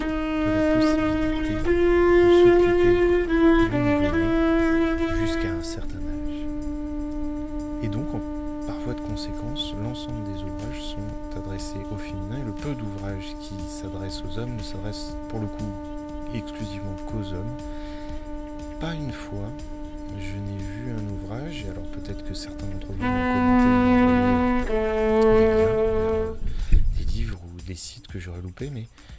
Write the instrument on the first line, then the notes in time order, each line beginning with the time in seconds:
viola
0.00 D#4
1.65 F4
3.28 E4
3.71 D4
4.12 E4
5.76 D4
23.00 B3
24.68 A3